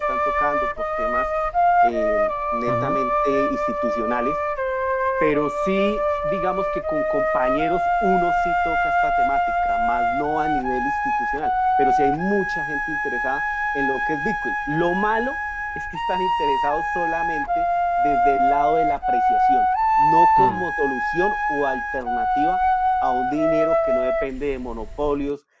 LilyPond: \new Staff \with { instrumentName = "flute" } { \time 4/4 \tempo 4 = 79 d''4 dis''4 f''8 dis''8 d''4~ | d''2 c''4 d''4~ | d''4 dis''4 f''2~ | f''4. fis''8 gis''4 fis''4 |
gis''1~ | gis''4 ais''4 gis''4 f''4~ | f''4 fis''4 a''4 gis''4~ | gis''4 fis''4.~ fis''16 e''4~ e''16 | }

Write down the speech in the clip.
están tocando por temas em, netamente institucionales, pero sí, digamos que con compañeros uno sí toca esta temática, más no a nivel institucional, pero sí hay mucha gente interesada en lo que es Bitcoin. Lo malo es que están interesados solamente desde el lado de la apreciación, no hmm. como solución o alternativa a un dinero que no depende de monopolios,